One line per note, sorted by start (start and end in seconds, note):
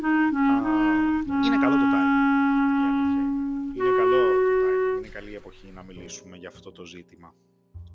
0.00 0.31 D#4
0.31 0.61 C#4
0.61 1.24 D#4
1.25 3.76 C#4
3.76 5.02 F#4